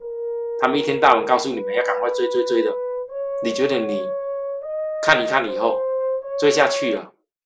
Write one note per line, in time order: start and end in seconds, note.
0.00 1.53 A#4
1.53 3.09 B4
3.09 4.62 C#5
4.62 5.40 D#5
5.45 6.22 C5
6.22 6.97 C#5